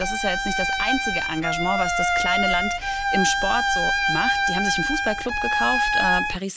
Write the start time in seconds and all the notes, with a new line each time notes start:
0.00 G5
1.42 F5
2.80 G5
5.28 G#5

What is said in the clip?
das ist ja jetzt nicht das einzige Engagement, was das kleine Land im Sport so macht. Die haben sich einen Fußballclub gekauft, äh, Paris